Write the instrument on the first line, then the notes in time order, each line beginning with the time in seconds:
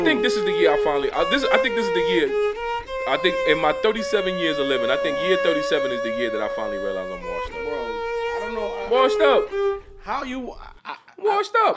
violin
0.00 G#4
1.13 C#5
1.39 C5
1.65 A#4
2.27 G#4
2.55 A#4
2.86 C5
3.96 C#5
7.20 B4
7.51 A#4
8.91 G#4
9.50 G4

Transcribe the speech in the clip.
I think this is the year I finally. I, this I think this is the year. I think in my 37 years of living, I think uh-huh. year 37 is the year that I finally realize I'm washed up. Bro, I don't know I- Washed up. how you. I, Washed up.